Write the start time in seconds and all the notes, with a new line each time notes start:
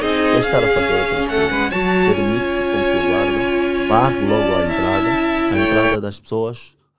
0.00 C4 D#4 G#4 D#5
0.42 C#4 F5
1.28 A3 A4 F#5
1.50 G#3 B4
1.70 F#3 F#4 C#5 A5
2.12 C#4 F4 G#5
4.27 D5 A5
4.68 E4 E5
5.53 A3 C#5 G5